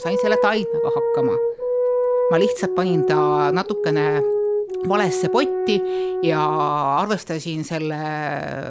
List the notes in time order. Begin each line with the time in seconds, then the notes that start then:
0.00 B4
0.53 A#4
1.58 B4
2.59 F#4
3.64 G#4
4.67 F#4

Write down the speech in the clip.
sain selle tainaga hakkama. ma lihtsalt panin ta natukene valesse potti ja arvestasin selle